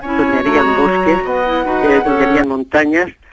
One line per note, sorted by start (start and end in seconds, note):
0.00 0.43 C#4
0.00 0.42 E4
0.00 1.23 C#5
0.00 0.41 G#5
0.42 0.64 A3
0.42 1.43 F#4
0.42 1.26 A#5
0.64 0.83 G#3
0.83 1.23 F#3
1.24 1.64 B3
1.24 1.64 D#5
1.24 2.44 F#5
1.45 1.64 E4
1.64 2.05 D#4
1.64 1.83 F#4
1.64 2.04 B4
1.83 2.03 G#4
2.04 2.44 C#4
2.04 2.44 A4
2.04 2.44 C#5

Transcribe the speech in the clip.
donde habían bosques, eh, donde habían montañas,